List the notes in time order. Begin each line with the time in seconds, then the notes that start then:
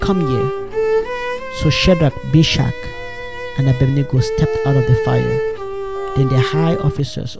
0.00 G4
0.72 A4
1.05 B4
1.38 C5
2.10 B4
4.16 A4
5.57 G4